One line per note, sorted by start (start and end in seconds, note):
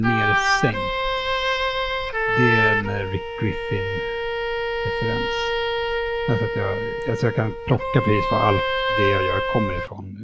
0.03 0.73 G4
0.73 2.12 C5
2.12 2.83 A4
2.84 7.78 A#4
7.78 9.87 C5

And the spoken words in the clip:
nersänkt. Det är en eh, Rick Griffin-referens. Alltså att jag, alltså jag kan plocka precis var allt det jag gör kommer ifrån